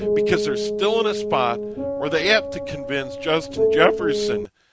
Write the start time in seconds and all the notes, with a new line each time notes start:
0.00 G#3
1.76 C#4
3.56 A3
3.99 G#3